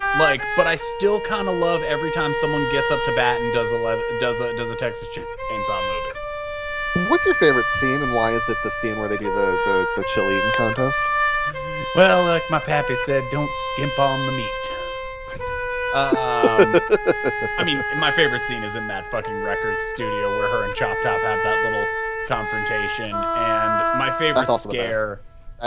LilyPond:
\new Staff \with { instrumentName = "oboe" } { \time 4/4 \tempo 4 = 78 g'8 gis'8 ais'2.~ | ais'2. c''4 | d''1 | ais'4 c''4 d''4 c''4~ |
c''8 b'8 c''2. | b'4 a'4 gis'2~ | gis'4 a'4 b'4 a'4~ | a'4 gis'4 e'2 | }